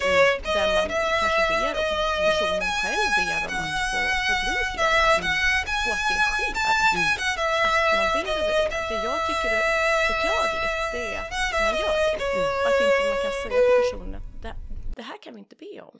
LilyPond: \new Staff \with { instrumentName = "violin" } { \time 4/4 \tempo 4 = 138 cis''4 dis''4 e''2 | dis''2 gis''2 | fis''2. e''4 | fis''4 gis''2 a''4 |
gis''8 fis''8 e''2 dis''4 | e''1~ | e''2 fis''8 e''8 dis''4 | cis''2. b'4 | }